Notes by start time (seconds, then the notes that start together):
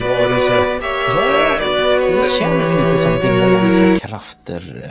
0.00 B3 F#4 B4 D5
0.80 A#3 G4 C#5 E5
1.59 B3 F#4 B4 D5
1.99 C#5
2.40 E3 G4
3.20 F#3 F#4 A#4
3.60 E4